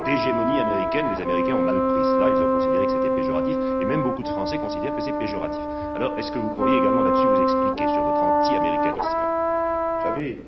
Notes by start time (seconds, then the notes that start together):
0.00 E4
1.21 C4
4.19 D4
6.56 C4
7.76 D4
9.02 E4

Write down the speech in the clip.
d'hégémonie américaine. Les Américains ont mal pris cela. Ils ont considéré que c'était péjoratif. Et même beaucoup de Français considèrent que c'est péjoratif. Alors, est-ce que vous pourriez également là-dessus vous expliquer sur votre anti-américanisme? Vous savez,